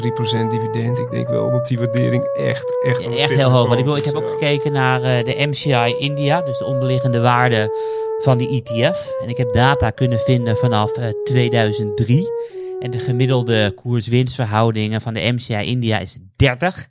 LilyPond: \new Staff \with { instrumentName = "horn" } { \time 4/4 \tempo 4 = 139 a'2 b'8 cis''8 d''4 | cis''2 b'4 ais'4 | b'4 a'2.~ | a'4 b'4 cis''2~ |
cis''4 a'2. | d''4 c''8 b'4. cis''4 | b'4 a'8 gis'2~ gis'8 | ais'4 fis'2. | }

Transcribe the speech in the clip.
1,3% dividend. Ik denk wel dat die waardering echt, echt, Ja, echt heel hoog. Want ik, wil, ik heb ook gekeken naar eh, de MCI India, dus de onderliggende waarde van die ETF. En ik heb data kunnen vinden vanaf eh, 2003. En de gemiddelde koers-winstverhoudingen van de MCI India is 30.